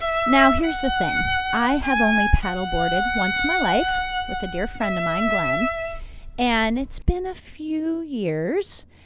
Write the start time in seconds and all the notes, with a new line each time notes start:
0.00 E5
0.63 F#5
1.82 G#5
2.42 F#5
4.79 E5